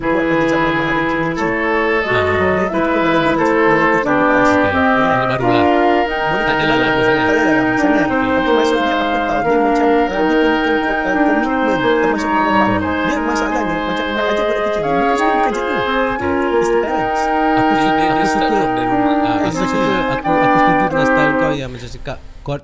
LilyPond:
<<
  \new Staff \with { instrumentName = "flute" } { \time 4/4 \tempo 4 = 89 b'2 cis''4 dis''4 | e''4 c''4 d''4 dis''4 | f''4 g''2.~ | g''4 f''2 g''4~ |
g''4. gis''8 ais''4 gis''4~ | gis''4 dis''4 f''8 g''8 gis''4~ | gis''4 g''2.~ | g''4 gis''4 g''4 c''4 | }
  \new Staff \with { instrumentName = "oboe" } { \time 4/4 gis'2 a'2 | b'4 a'4 g'2 | ais'1 | c''2 ais'2~ |
ais'4 c''4 cis''4 c''8 ais'8 | c''2 cis''4 c''4 | ais'1~ | ais'4 c''4 d''4 g'4 | }
  \new Staff \with { instrumentName = "clarinet" } { \time 4/4 e'2. fis'4 | e'2 d'4 c'4 | f'4 dis'2.~ | dis'2 d'4 dis'4~ |
dis'1~ | dis'4 gis'2. | f'4 dis'2.~ | dis'2 d'4 dis'4 | }
  \new Staff \with { instrumentName = "bassoon" } { \time 4/4 e2 a4 gis8 fis8 | gis4 a4 b4 c'4 | d'4 dis'4 dis4 dis'8 d'8 | c'8 ais8 gis4 ais4 dis4 |
dis'8 d'8 c'8 ais8 gis8 g8 gis4~ | gis2 cis'8 dis'8 f'8 c'8 | cis'8 ais8 dis'2. | d'4 c'4 b4 c'4 | }
>>